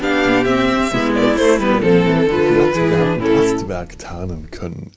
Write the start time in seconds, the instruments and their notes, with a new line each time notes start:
0.00 cello B3, viola D4, violin G4 F5
0.44 viola C4, cello C4, violin E5
0.91 cello G#3, viola B3, violin E4
1.15 violin D5
1.36 viola A3, cello A3, violin C5
1.58 cello G3, viola B3, violin B4
1.80 cello F3, viola C4, violin A4
2.05 cello E3
2.26 cello D3, viola F4, violin B4
2.74 cello E3, viola E4, violin G#4
2.97 viola D4
3.17 cello A2, viola C#4, violin E4 A4